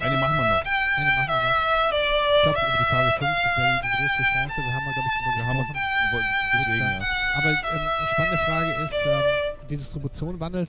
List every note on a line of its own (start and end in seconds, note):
0.00 0.64 E5
0.64 1.27 G5
1.27 1.91 E5
1.91 2.55 D5
2.55 3.19 E5
3.21 3.82 F5
3.82 4.46 G5
4.48 5.73 A5
5.73 7.00 G5
7.00 7.63 F#5
7.63 8.90 E5
8.91 9.55 D5